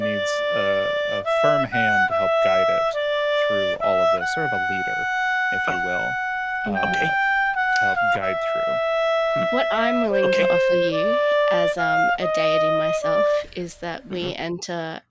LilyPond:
\new Staff \with { instrumentName = "clarinet" } { \time 4/4 \tempo 4 = 143 d''2. e''4 | fis''4 e''2 d''4~ | d''4 e''4 fis''2~ | fis''1 |
g''2 fis''4 f''8 e''8~ | e''1 | c''2 d''2 | f''4 dis''2 d''4 | }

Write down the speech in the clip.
needs a, a firm hand to help guide it through all of this, sort of a leader, if you Oh. will. Mm. Okay. To help guide through. What I'm willing Okay. to offer you as um, a deity myself is that we enter